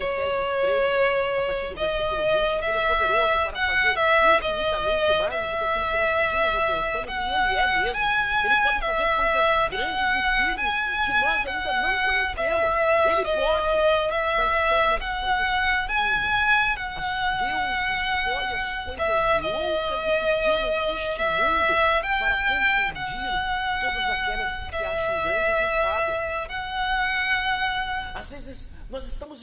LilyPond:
\new Staff \with { instrumentName = "violin" } { \time 4/4 \tempo 4 = 68 cis''2 dis''4 e''4 | fis''8 e''8 dis''4 e''2 | fis''4 gis''4 e''4 fis''4 | gis''4 fis''4 e''4 dis''4 |
e''4 fis''4 gis''4 fis''4~ | fis''4. e''8 dis''2 | e''4 g''4 fis''2 | e''2 fis''2 | }